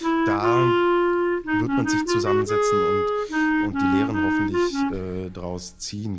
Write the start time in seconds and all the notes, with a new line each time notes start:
0.00 E4
0.40 F4
1.43 D#4
1.64 C#4
1.83 D#4
2.05 F4
2.23 F#4
2.46 G#4
3.28 D#4
3.70 C#4
4.09 D#4
4.50 F4
4.70 C#4